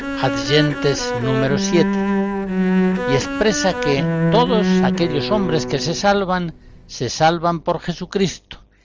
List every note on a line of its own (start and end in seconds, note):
0.00 0.45 C#4
0.45 0.70 D4
0.73 0.97 C#4
0.97 1.22 B3
1.22 1.47 A3
1.48 2.47 G3
2.47 2.96 F#3
2.96 3.21 B3
3.22 3.47 C#4
3.48 3.71 D4
3.71 3.96 B3
3.96 4.45 E3
4.45 4.95 F#3
4.98 5.98 B2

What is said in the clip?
Adgentes número 7, y expresa que todos aquellos hombres que se salvan, se salvan por Jesucristo